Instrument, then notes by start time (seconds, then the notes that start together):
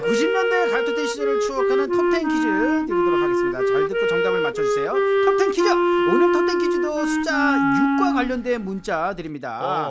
clarinet
0.00 A#4
1.16 G#4
1.56 G4
1.87 F4
2.20 D#4
2.87 F4
3.55 G4
3.90 A#4
4.53 G#4
4.91 G4
5.56 F4
6.92 D#4
7.28 C#4